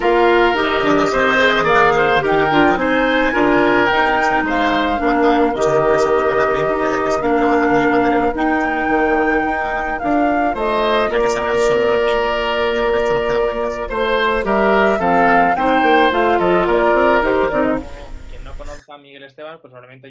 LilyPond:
<<
  \new Staff \with { instrumentName = "flute" } { \time 4/4 \tempo 4 = 108 f''4 dis''2 f''4 | g''4 gis''2 g''4 | f''2 dis''2~ | dis''4 f''2 g''4~ |
g''2 f''4 dis''4 | d''1~ | d''4 c''4 e''4 f''4 | g''4 f''8 dis''8 d''4 c''8 d''16 dis''16 | }
  \new Staff \with { instrumentName = "oboe" } { \time 4/4 ais'2 c''4 d''8 c''8 | ais'4 c''4 ais'2 | c''4 ais'2.~ | ais'1~ |
ais'2. c''4 | ais'1~ | ais'4 c''4 ais'4 a'4 | c''4. a'8 ais'2 | }
  \new Staff \with { instrumentName = "clarinet" } { \time 4/4 f'4 g'4. gis'4. | g'8 f'8 dis'4 f'4 dis'4~ | dis'4 d'4 g'2~ | g'4 d'2 dis'4~ |
dis'2 f'2~ | f'1~ | f'2 g'4 c'4 | dis'4 f'2 g'8 dis'8 | }
  \new Staff \with { instrumentName = "bassoon" } { \time 4/4 ais4 dis'8 d'8 c'4 ais4 | dis'8 d'8 c'4 d'4 dis'4 | gis4 ais4 dis2 | dis'4 ais2 dis'4 |
dis4 dis'4 d'4 a4 | ais1~ | ais4 a4 g4 f4 | c'8 ais8 a8 f8 ais8 c'8 dis'8 c'8 | }
>>